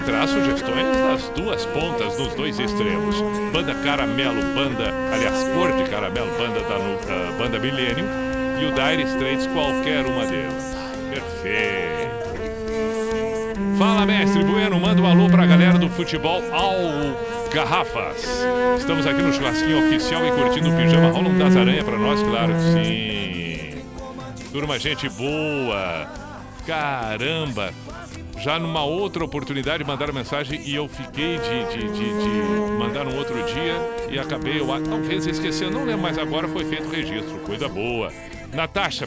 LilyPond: \new Staff \with { instrumentName = "cello" } { \time 4/4 \tempo 4 = 51 cis'8 c'8 ais4 gis4 cis'4 | c'4 ais4 c'2~ | c'4. ais4 a4 g8~ | g8 f4 ais2 b8 |
cis'8 dis'8 b8 e8 fis8 gis8 e8 b8~ | b1~ | b2~ b8 ais8 gis4 | ais4 dis2. | }